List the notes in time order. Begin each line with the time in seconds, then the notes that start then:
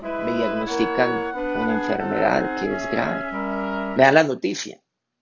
0.00 G#3 E4 B4 E5
0.66 A#3 C#5 F#5
1.32 B3 D4 B4
1.67 G#4
1.98 C4 D#4 A4
2.33 G#4
2.65 C#4 E5
3.31 G3 A#4